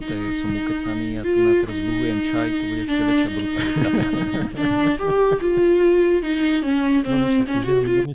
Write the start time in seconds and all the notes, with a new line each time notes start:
0.00 D#4
1.24 F4
1.68 D#4
2.88 D4
3.27 D#4
4.57 D4
4.98 G4
5.40 F4
6.22 D#4
6.62 C#4
7.04 C4
7.47 C#4
7.63 F#4
7.86 F4